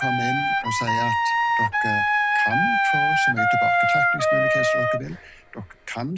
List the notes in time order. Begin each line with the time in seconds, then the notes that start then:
0.00 G5
0.64 B5
0.86 A#5
1.72 G#5
2.50 G5
3.36 F5
4.18 D#5